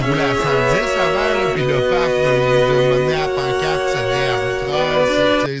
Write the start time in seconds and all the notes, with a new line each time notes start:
0.00 C#4 G#4 C#5 E5
0.44 B3
0.77 A#3 F#4
1.56 B3 B4 D#5
3.15 A#3 C#5 F#5
4.71 B3 B4 D5
5.08 D4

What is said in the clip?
roulais à 110 avant, là, puis là, paf, de mener à pancarte, ça devient arbitraire, tu sais,